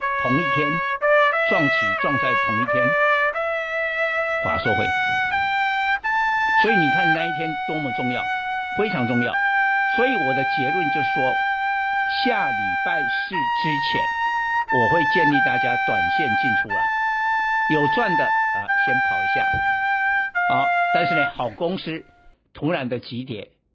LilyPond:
\new Staff \with { instrumentName = "trumpet" } { \time 4/4 \tempo 4 = 90 cis''4. d''8 e''4 cis''4 | d''4 e''2 fis''4 | g''4 a''4 g''8. fis''4~ fis''16~ | fis''2 g''2~ |
g''1 | ais''2 a''4 g''4~ | g''4 a''2. | g''2~ g''8 f''4. | }